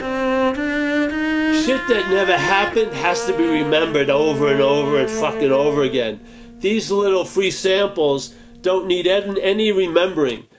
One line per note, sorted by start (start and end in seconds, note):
0.00 0.55 C4
0.55 1.10 D4
1.10 1.63 D#4
1.63 2.72 F4
2.73 3.82 A#3
3.84 6.01 A3
6.01 10.37 A#3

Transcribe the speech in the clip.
shit that never happened has to be remembered over and over and fucking over again. These little free samples don't need any remembering,